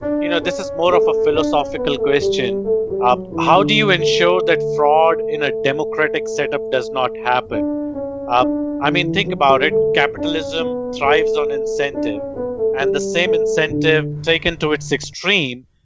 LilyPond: \new Staff \with { instrumentName = "tuba" } { \time 4/4 \tempo 4 = 136 d'4 cis'4 a4 d'8 cis'8 | b8 a8 g4 a8 g8 fis8 e8 | d4 a2.~ | a1~ |
a4 d'4 cis'4 d'4 | d8 e8 fis8 g8 a4 d'8 cis'8 | b4 a2 d'8 cis'8 | b8 a8 g4 a4 d4 | }